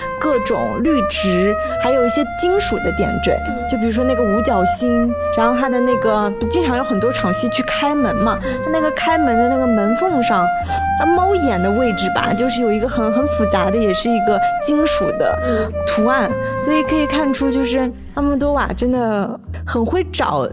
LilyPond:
\new Staff \with { instrumentName = "flute" } { \time 4/4 \tempo 4 = 107 c''4. d''8 dis''4 e''4 | f''2. dis''4 | f''8 dis''8 d''4 c''4 ais'4 | dis''2 d''4 c''4 |
f''4 e''4 f''4 g''4 | f''2. d''4~ | d''8 dis''8 f''4 d''4 dis''4 | d''4 c''2 ais'4 | }